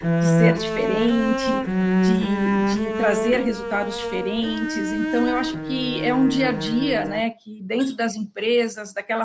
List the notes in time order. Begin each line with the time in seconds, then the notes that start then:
0.03 E3
0.56 A3
1.09 C4
1.66 F#3
2.23 G3
2.77 A3
3.34 A#3
4.43 D#4
5.54 D#3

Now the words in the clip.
de ser diferente, de, de trazer resultados diferentes. Então, eu acho que é um dia a dia, né, que dentro das empresas, daquela